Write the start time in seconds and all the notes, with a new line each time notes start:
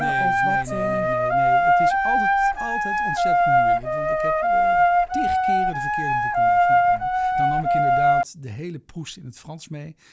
0.00 G5
0.67 D#5
1.30 F5
1.89 G5
2.56 G#5
3.16 F5
3.83 D#5
4.42 F5
5.08 F#5
5.72 G#5
6.33 F5
6.98 F#5
7.63 F5